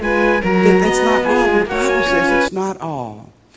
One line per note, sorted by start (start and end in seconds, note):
0.00 0.41 G#3
0.00 0.41 F4
0.00 0.41 B4
0.00 0.43 G#5
0.41 0.83 F#3
0.41 1.24 F#4
0.41 0.82 A#4
0.41 1.23 A#5
0.83 1.45 B3
0.83 1.26 D#5
1.23 1.66 F4
1.23 1.67 G#4
1.23 1.64 G#5
1.46 1.65 G#3
1.65 2.06 A#3
1.65 2.06 F#4
1.65 2.28 C#5
1.65 1.88 F#5
1.88 2.48 G#5
2.06 2.48 C#4
2.06 2.47 F4
2.28 2.48 B4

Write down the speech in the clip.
that that's not all. Well, the Bible says it's not all.